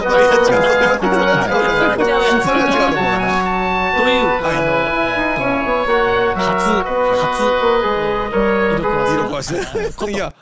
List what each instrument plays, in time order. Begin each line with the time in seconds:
0.00 trombone B3, bassoon B3, oboe F#4 D#5
0.27 bassoon A#3
0.49 bassoon G#3, oboe G#4 F5
1.00 bassoon F#3, trombone C#4, oboe A#4 F#5
1.46 bassoon G#3, trombone G#4, oboe B4 F5
1.95 bassoon A#3, trombone F#4, oboe C#5 F#5
2.45 bassoon C#4, oboe G#5
2.71 trombone F4
2.94 bassoon F#3, trombone F#4, oboe A5
3.18 oboe G#5
3.45 oboe A5
3.92 bassoon B3, oboe B4
4.39 bassoon E3, trombone E4, oboe G#5
4.92 bassoon E4
5.16 bassoon D#4
5.38 bassoon C#4, oboe C#5
5.64 bassoon B3
5.85 bassoon A#3, trombone F#4, oboe F#5
6.34 bassoon F#3, oboe A#4 E5
6.84 bassoon B3, oboe B4 D#5
7.60 bassoon A#3
7.81 bassoon G#3, trombone G#4
8.31 bassoon G3, trombone A#4, oboe C#5
8.81 bassoon G#3, trombone G#4, oboe B4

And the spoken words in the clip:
いや違う。それはそれは違うと思うけど、はい。それは違うやんそれは違うと思うかな。という、はい。あのえーっと、えー初、はい。初色かわし屋。色かわし屋。あーこと。いや。